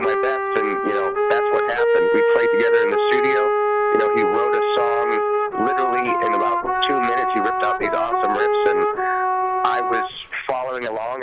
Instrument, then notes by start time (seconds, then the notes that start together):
trombone
0.00 G4
1.15 G#4
1.76 A#4
2.91 G#4
5.51 F#4
6.06 F4
6.65 F#4
7.82 E4
8.10 F#4
8.37 G#4
8.96 F#4